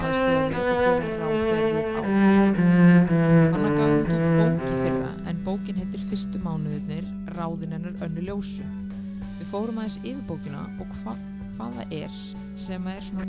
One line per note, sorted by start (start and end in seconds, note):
0.00 0.51 C4
0.52 1.01 B3
1.01 2.02 A3
2.02 2.53 G3
2.57 3.07 F3
3.07 3.54 E3
3.54 4.04 D3
4.07 4.58 E3
4.58 5.08 C3
5.08 13.21 G3